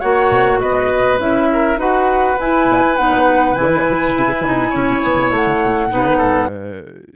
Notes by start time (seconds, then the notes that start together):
0.00 A#3 F#4 C#5 F#5
0.59 B3 B4 D#5
1.18 C#4 E4 E5
1.52 A#4
1.76 D#4 F#4 B4 F#5
2.39 E4 G#5
2.96 B3 D#4 F#5
3.54 E3 E4 G#5
4.16 E4
4.45 D#4
4.69 C#4 C#5
5.03 B3
5.30 A3 F#5
5.89 B3 D#4 B4
6.17 A4